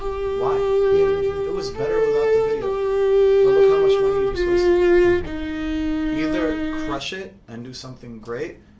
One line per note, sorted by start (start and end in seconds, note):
0.00 1.74 G4
1.75 2.61 A4
2.61 4.34 G4
4.34 5.21 F4
5.25 6.99 D#4